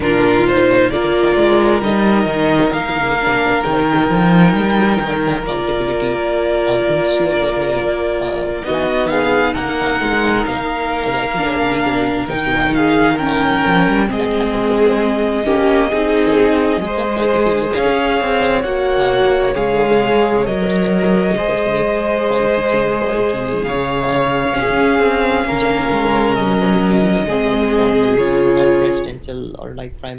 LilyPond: <<
  \new Staff \with { instrumentName = "violin" } { \time 4/4 \tempo 4 = 66 ais'8 c''8 d''4 dis''4 f''4 | g''2 d''2~ | d''4. dis''8 f''8 fis''4 f''8~ | f''4. g''8 f''8 g''4 dis''8~ |
dis''2.~ dis''8 f''8~ | f''8 fis''4 f''4 dis''4.~ | dis''2 f''2~ | f''4 dis''2 cis''4 | }
  \new Staff \with { instrumentName = "violin" } { \time 4/4 f'4 ais'2.~ | ais'1~ | ais'4. fis'8 gis'8 ais'4.~ | ais'2 gis'8 ais'4 gis'8~ |
gis'4 g'8 gis'4 c''4 cis''8~ | cis''2.~ cis''8 c''8~ | c''2 cis''4 gis'4 | ais'2 gis'2 | }
  \new Staff \with { instrumentName = "viola" } { \time 4/4 d'8 dis'8 f'4 dis'4. d'8 | dis'2 f'2~ | f'4. dis'2~ dis'8~ | dis'8 d'4 dis'4 cis'4 c'8~ |
c'4 cis'8 dis'4 gis'4.~ | gis'8 fis'4 gis'4 ais'4 gis'8~ | gis'2. cis'4~ | cis'2 c'4 f'4 | }
  \new Staff \with { instrumentName = "cello" } { \time 4/4 ais,4 ais8 gis8 g8 dis8 ais4 | dis8 f8 g8 dis8 ais2~ | ais4. b4 ais8 gis8 ais8~ | ais4. dis4. f16 g16 gis8~ |
gis4 ais8 c'4 gis4 cis'8 | c'8 ais4 gis4 fis4 gis8~ | gis2 cis4 cis'8 c'8 | ais8 gis8 fis4 gis4 cis4 | }
>>